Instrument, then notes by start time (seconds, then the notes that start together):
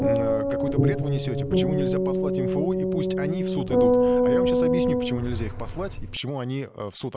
tuba
0.00 C#4
0.77 C#3
1.50 F#3
3.71 B3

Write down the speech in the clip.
э, какой-то бред вы несете, почему нельзя послать МФО, и пусть они в суд идут. А я вам сейчас объясню, почему нельзя их послать, и почему они в суд.